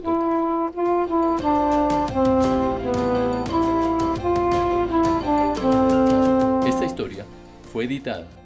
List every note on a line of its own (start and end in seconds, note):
0.00 0.70 E4
0.72 1.07 F4
1.07 1.40 E4
1.40 2.10 D4
2.10 2.79 C4
2.81 3.48 B3
3.48 4.17 E4
4.18 4.87 F4
4.87 5.22 E4
5.22 5.57 D4
5.59 6.99 C4